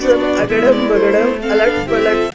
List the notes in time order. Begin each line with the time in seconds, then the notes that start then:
0.00 B3 D4 F#4 D5
0.46 G#3 B3 E4 E5
0.71 D5
0.91 A3 C5
1.16 B3
1.39 C4 A4 F5
1.65 B3 D4
1.85 C4 E4 G4 E5
2.07 F4 A4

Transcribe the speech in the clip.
सब अगड़म बगड़म अलट पलट